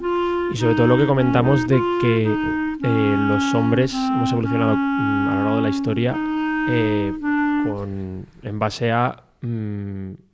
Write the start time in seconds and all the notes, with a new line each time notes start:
0.00 F4
0.57 D#4
1.13 C#4
1.40 D#4
1.69 F4
2.21 D#4
2.79 C#4
3.89 C4
4.40 C#4
6.09 D#4
7.19 D4